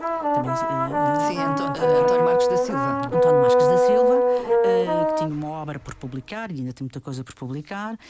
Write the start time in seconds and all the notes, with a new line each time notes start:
0.00 E4
0.21 D4
0.46 E4
0.91 D4
1.34 C#4
1.80 B3
2.69 C#4
3.10 B3
4.46 A#3
4.85 D#4